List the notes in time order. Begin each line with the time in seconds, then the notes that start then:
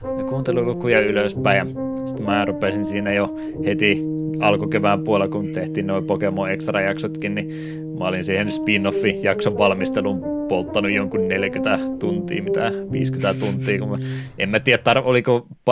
0.03 C4
0.46 F3
0.90 G3
1.35 C3
1.75 C4
2.24 D4
2.63 D#4
3.55 D#3
8.44 D#4
8.89 G3
9.32 G#3
9.55 A#3
9.77 C4
10.21 D4
10.67 D#4
10.91 C4
11.11 A3
11.36 B3
11.53 C4
12.02 F3
12.44 G3
12.89 C3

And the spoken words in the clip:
kuuntelulukuja ylöspäin. Ja sitten mä rupesin siinä jo heti alkukevään puolella, kun tehtiin noin Pokemon Extra-jaksotkin, niin mä olin siihen spin-offin jakson valmistelun polttanut jonkun 40 tuntia, mitä 50 tuntia, kun mä, en mä tiedä, tar- oliko